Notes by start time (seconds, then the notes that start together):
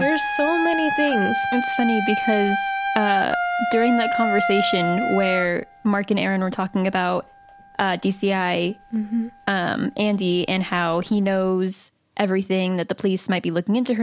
0.00 G#5
1.10 G5
3.30 F5
5.48 G5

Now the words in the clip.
There's so many things. It's funny because uh, during that conversation where Mark and Erin were talking about uh, DCI um, Andy and how he knows everything that the police might be looking into her